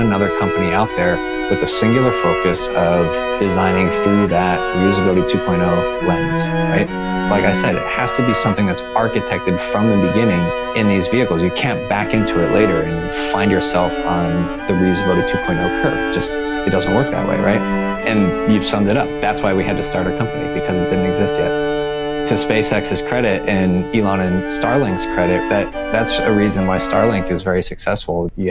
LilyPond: <<
  \new Staff \with { instrumentName = "violin" } { \time 4/4 \tempo 4 = 70 e''4 fis''4 e''4 dis''4 | e''4 fis''4 dis''4 gis''4 | fis''4 e''4 dis''2~ | dis''2 e''4 fis''4~ |
fis''4 g''2 fis''4 | e''2 fis''2~ | fis''1~ | fis''8 g''8 a''4 g''4 e''4 | }
  \new Staff \with { instrumentName = "violin" } { \time 4/4 b'2 cis''4 b'4~ | b'4 cis''4 b'2 | ais'8. b'16 cis''4 b'2~ | b'2 a'2~ |
a'4 b'4 a'2 | b'4 a'2.~ | a'1~ | a'2 d''4 cis''4 | }
  \new Staff \with { instrumentName = "viola" } { \time 4/4 gis'4 fis'2. | gis'4 fis'2 e'8 dis'8 | cis'4 fis'2.~ | fis'2 e'4 d'4~ |
d'2 e'4 d'4~ | d'4 cis'4 d'2~ | d'1~ | d'4 e'4 d'4 cis'4 | }
  \new Staff \with { instrumentName = "cello" } { \time 4/4 e'4 dis'4 ais4 b4 | ais8 gis8 ais4 b4 e4 | fis4 ais4 b2~ | b2 cis'4 d'4 |
cis'4 b4 cis'4 d'4 | g4 a4 d2~ | d1 | d'4 cis'4 b4 ais4 | }
>>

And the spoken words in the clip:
another company out there with a singular focus of designing through that reusability 2.0 lens, right? Like I said, it has to be something that's architected from the beginning in these vehicles. You can't back into it later and find yourself on the reusability 2.0 curve. Just, it doesn't work that way, right? And you've summed it up. That's why we had to start our company because it didn't exist yet. To SpaceX's credit and Elon and Starlink's credit, that that's a reason why Starlink is very successful. You